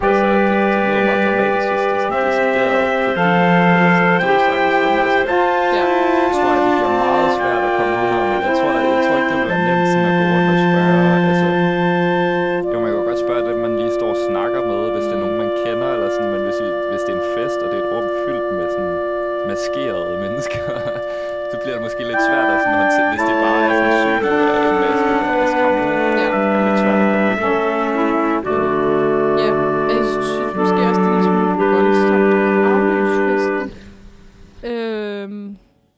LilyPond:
<<
  \new Staff \with { instrumentName = "trumpet" } { \time 4/4 \tempo 4 = 57 d''2 e''4 f''4 | g''4 a''2 g''4~ | g''4 a''2. | f''1~ |
f''1~ | f''4 g''4 a''8 g''8 fis''4~ | fis''4 e''2 d''4~ | d''2 b'2 | }
  \new Staff \with { instrumentName = "clarinet" } { \time 4/4 b'2 c''2~ | c''2 d''2 | c''1 | d''1~ |
d''1~ | d''2 cis''4 a'4 | b'2 a'8 e'8 fis'4~ | fis'4 a'4 g'2 | }
  \new Staff \with { instrumentName = "saxophone" } { \time 4/4 g'2. a'4 | g'4 f'2. | e'4 f'2.~ | f'1~ |
f'1~ | f'4 e'8 d'8 e'4 d'4~ | d'2 cis'4 a4~ | a4 d'2. | }
  \new Staff \with { instrumentName = "cello" } { \time 4/4 g2 c'4 f4 | e'4 f'8 e'8 d'8 c'8 ais4 | c'4 f2. | ais1~ |
ais1~ | ais2 a4 d'8 cis'8 | b8 a8 g4 a4 d4~ | d4 fis4 g2 | }
>>